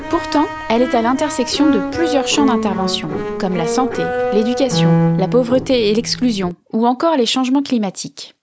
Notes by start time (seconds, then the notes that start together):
0.00 D#4
0.75 E4
1.13 D#4
1.55 C#4
1.92 B3
2.35 A3
2.73 F#3
3.15 G#3
3.53 A#3
3.94 B3
4.71 E3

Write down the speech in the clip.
Pourtant, elle est à l'intersection de plusieurs champs d'intervention, comme la santé, l'éducation, la pauvreté et l'exclusion, ou encore les changements climatiques.